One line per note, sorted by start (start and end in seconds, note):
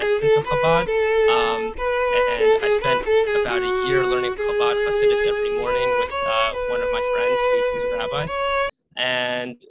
0.00 0.21 G#4
0.21 0.43 A4
0.45 0.86 B4
0.86 1.73 A4
1.77 2.38 B4
2.38 2.60 A4
2.61 2.81 G#4
2.81 3.02 B4
3.05 3.25 A4
3.25 3.47 G#4
3.49 4.36 F#4
4.36 5.64 G#4
5.64 6.08 B4
6.10 6.52 C#5
6.52 8.26 B4
8.26 8.70 C#5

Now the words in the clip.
essence of Chabad. Um, and I spent about a year learning Chabad Hasidus every morning with uh, one of my friends who's, who's a rabbi. And